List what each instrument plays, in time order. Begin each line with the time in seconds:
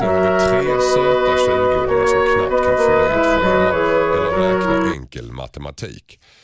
0.00 bassoon F#3, clarinet F#4, oboe A#4, flute E5
0.64 bassoon B3, oboe B4, flute D#5
1.87 bassoon A#3, flute C#5, oboe C#5
2.48 bassoon B3, oboe B4, flute D#5
2.77 bassoon A#3
3.08 bassoon G#3, clarinet E4, flute E5
3.41 bassoon F#3, clarinet F#4, flute D#5
3.71 bassoon E3, clarinet G#4, flute C#5
4.31 bassoon F#3, clarinet F#4, oboe A#4
4.63 clarinet E4